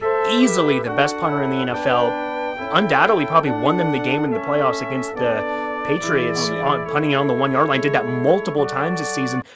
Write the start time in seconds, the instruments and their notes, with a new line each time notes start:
0.00 tuba A3, trombone A4, horn C5, trumpet E5
0.41 trombone G4, horn B4
0.84 tuba D4, trombone F#4, horn A4, trumpet F#5
1.25 tuba C#4, trombone E4
1.70 tuba B3, trombone D4, horn B4, trumpet G5
2.56 tuba C#4, trombone E4, horn A4
3.43 trombone D4, tuba D4, trumpet F#5
4.26 tuba A3, trombone C#4, trumpet E5
5.14 tuba B3, trombone D4, trumpet D5
6.00 tuba E3, trombone E4, horn G#4
6.84 tuba A3, horn A4, trumpet C#5
7.71 tuba G#3
8.56 tuba F#3, trombone F#4, trumpet D5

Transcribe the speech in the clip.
easily the best punter in the NFL. Undoubtedly, probably won them the game in the playoffs against the Patriots Oh, yeah. on punting on the one yard line. Did that multiple times this season.